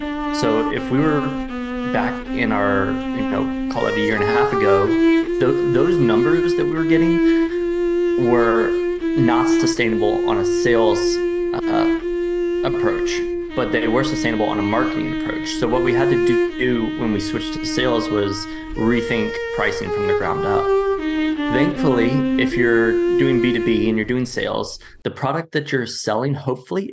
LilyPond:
\new Staff \with { instrumentName = "viola" } { \time 4/4 \tempo 4 = 80 d'4 c'4 b4 c'4~ | c'4 ais'8 gis'8 g'8 e'8 f'4~ | f'4 e'4 f'2 | e'4 f'2~ f'8 e'8 |
f'2 dis'2~ | dis'4 f'4 dis'2~ | dis'4 ais'4. gis'8 g'4 | dis'8 d'8 c'4 f'2 | }